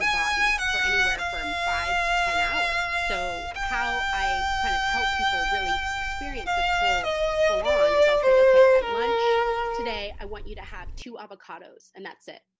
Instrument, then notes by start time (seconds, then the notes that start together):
violin
0.00 G#5
0.58 F#5
1.18 F5
3.55 G5
6.45 F5
7.03 D#5
7.64 D5
8.22 C5
8.81 A#4